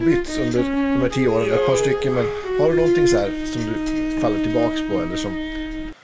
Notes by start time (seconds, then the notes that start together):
0.00 F4
0.27 D#4
0.55 C#4
1.10 G#4
2.44 F#4
2.70 F4
3.23 D#4